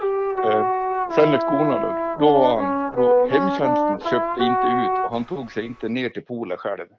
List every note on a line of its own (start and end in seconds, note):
0.00 0.36 G4
0.36 1.08 F#4
1.08 2.18 E4
2.18 2.55 D4
2.56 2.92 C#4
2.92 3.28 B3
3.28 3.61 C#4
3.61 3.97 D4
4.04 4.39 E4
4.39 5.12 F#4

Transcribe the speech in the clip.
Eh, sen när korna dog, då var han, då hemtjänsten köpte inte ut och han tog sig inte ner till poolen själv.